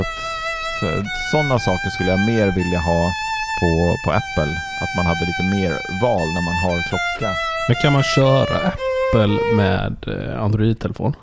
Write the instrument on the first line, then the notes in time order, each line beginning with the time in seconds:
violin
0.00 E5
1.04 F#5
1.57 G5
2.58 A5
4.12 G5
6.17 A5
6.69 G5
6.91 F5
7.20 E5
7.73 F5
7.97 E5
8.24 D5
8.77 C5
9.26 A#4